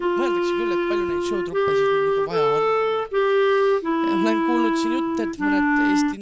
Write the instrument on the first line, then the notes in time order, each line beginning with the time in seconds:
clarinet
0.00 F4
1.51 G4
2.30 A4
3.11 G4
3.81 E4
5.37 D4